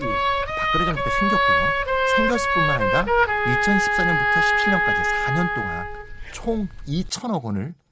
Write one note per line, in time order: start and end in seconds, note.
0.00 0.46 C#5
0.46 0.93 D#5
0.95 1.86 C#5
1.86 2.32 C5
2.33 2.79 C#5
2.79 3.02 C5
3.06 3.27 A#4
3.27 6.08 G#4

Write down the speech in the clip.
예. 박근혜 정부 때 생겼고요. 생겼을 뿐만 아니라 2014년부터 17년까지 4년 동안 총 2천억 원을